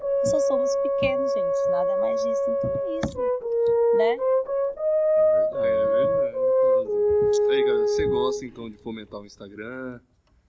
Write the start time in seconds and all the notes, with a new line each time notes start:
0.00 C#5
3.14 B4
3.41 A#4
4.18 C5
4.45 C#5
4.76 D#5
5.51 C#5
6.32 C5
6.85 G#4